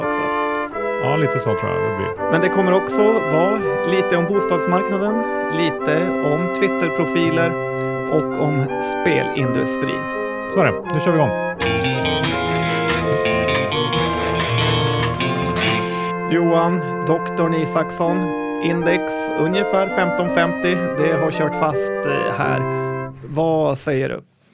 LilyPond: <<
  \new Staff \with { instrumentName = "trumpet" } { \time 4/4 \tempo 4 = 83 d''4 e''4 c''4 d''4 | e''4 d''4 c''4 d''4 | e''2.~ e''8 f''8 | g''4 dis''2 gis''4 |
g''4 f''4 dis''4 cis''8 c''8 | cis''4 c''2.~ | c''4 gis''4 g''4 f''4 | dis''4 d''8 dis''16 f''16 d''4 c''4 | }
  \new Staff \with { instrumentName = "horn" } { \time 4/4 a'4 b'4 a'4 g'4~ | g'2~ g'8 fis'8 g'4~ | g'1~ | g'2 gis'8 ais'8 c''4 |
ais'4 gis'8 ais'8 c''4 ais'8 a'8 | ais'4 a'2.~ | a'4 ais'2 c''8 d''8~ | d''8 c''4 b'16 a'16 b'4 g'4 | }
  \new Staff \with { instrumentName = "trombone" } { \time 4/4 f'4 e'2 d'4 | c'4 b4 c'4 d'4 | c'1 | d'4 c'2 f'8 dis'8 |
cis'8 dis'8 f'2.~ | f'1~ | f'2 dis'4. d'8 | dis'8 g'8 gis'8 d'8 g'8 f'8 e'4 | }
  \new Staff \with { instrumentName = "tuba" } { \time 4/4 d'4 gis4 a4 b4 | c'4 g4 a4 b4 | c'2 c4 c'4 | b4 c'4 gis8 g8 f4 |
ais8 c'8 cis'4 a4 ais4 | ais,4 f2.~ | f4 d'4 dis'4 a8 b8 | c'4 f4 g4 c4 | }
>>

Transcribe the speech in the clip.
också. Ja, lite så tror jag det blir. Men det kommer också vara lite om bostadsmarknaden, lite om Twitterprofiler och om spelindustrin. Så är det. Nu kör vi igång. Johan, doktorn Isaksson, index ungefär 1550. Det har kört fast eh, här. Vad säger du?